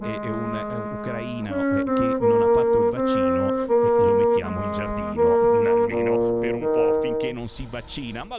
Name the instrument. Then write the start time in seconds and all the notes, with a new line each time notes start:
bassoon
0.00 G#3
1.48 C#4
1.85 C4
2.20 A#3
2.95 C4
3.67 A#3
4.42 G#3
5.15 A#3
5.89 A#2
6.59 D#3